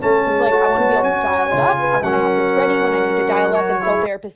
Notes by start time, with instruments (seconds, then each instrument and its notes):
0.00 tuba A3, trombone C#4, horn C#5, trumpet A5
0.25 tuba G#3
0.48 tuba A3, trombone F#4
0.77 tuba B3
1.03 tuba C#4, trumpet G#5
1.50 tuba C#3, trombone F4
1.78 horn B4
2.02 tuba F#3, trombone C#4, horn A#4, trumpet F#5
3.54 trombone F#4, trumpet C#5
3.81 trombone E4, horn G#4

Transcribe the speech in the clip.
He's like, I want to be able to dial it up. I want to have this ready when I need to dial up and fill therapist